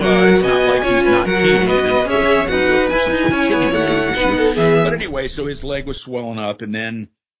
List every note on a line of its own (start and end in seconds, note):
0.00 0.40 F#3
0.00 0.83 F#4
0.00 0.42 A#4
0.00 0.42 F#5
0.40 0.81 B3
0.40 0.82 D#5
0.40 1.26 G#5
0.82 1.24 C#4
0.82 1.25 F4
0.82 1.03 C#5
1.03 1.24 B4
1.24 1.66 F#3
1.24 2.04 F#4
1.24 1.65 A#4
1.24 1.67 F#5
1.66 2.05 B3
1.66 2.08 B4
1.66 2.08 D#5
2.04 2.46 C#4
2.04 2.46 G#4
2.04 2.49 C#5
2.04 2.47 E5
2.47 2.91 D#4
2.47 2.88 F#4
2.47 3.32 B4
2.47 2.88 F#5
2.89 3.10 E4
2.89 4.15 E4
2.89 3.71 G#5
3.10 3.30 D#4
3.30 3.51 C#4
3.30 4.14 C#5
3.51 3.71 B3
3.71 4.13 A3
3.71 4.56 F#5
4.15 4.56 B3
4.15 4.54 D#4
4.15 4.36 B4
4.36 4.55 A4
4.54 4.98 E3
4.54 4.95 B3
4.54 4.96 G#4
4.54 4.98 E5